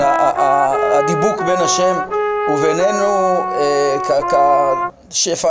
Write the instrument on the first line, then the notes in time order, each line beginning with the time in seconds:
trombone
0.00 E4
0.35 F#4
0.71 G#4
1.38 F#4
2.11 G#4
2.79 F#4
4.21 F4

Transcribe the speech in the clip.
הדיבוק בין השם ובינינו כשפע